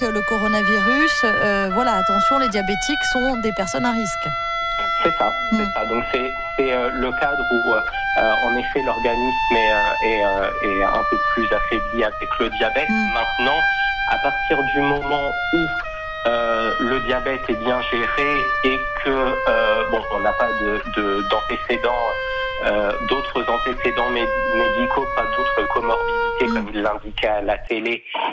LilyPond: \new Staff \with { instrumentName = "oboe" } { \time 4/4 \tempo 4 = 72 d''2 e''4 fis''4 | e''1~ | e''8 f''4 g''4 a''4.~ | a''8 d''2 dis''8 g''4~ |
g''2 f''4 dis''4~ | dis''4 d''2 c''4 | cis''4 dis''4 c''4. cis''8 | dis''8 cis''8 c''4 cis''4 ais'4 | }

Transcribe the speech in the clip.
le coronavirus, euh, voilà, attention, les diabétiques sont des personnes à risque. C'est ça, c'est mm. ça. Donc c'est c'est euh, le cadre où, euh, en effet, l'organisme est, euh, est, est, un peu plus affaibli avec le diabète. Mm. Maintenant, à partir du moment où le diabète est bien géré et que bon, on n'a pas de d'antécédents euh, d'autres antécédents médicaux, pas d'autres comorbidités mm. comme il l'indiquait à la télé,